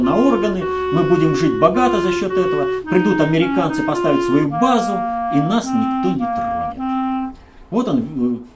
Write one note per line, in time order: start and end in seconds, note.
0.00 0.56 F4
0.58 1.70 F#4
1.71 2.26 F4
2.26 2.82 F#4
2.82 3.37 D#4
3.37 3.66 C#4
3.66 3.92 D#4
3.92 4.48 F4
4.48 5.60 A#3
5.62 6.17 C4
6.17 6.73 A#3
6.75 7.32 C4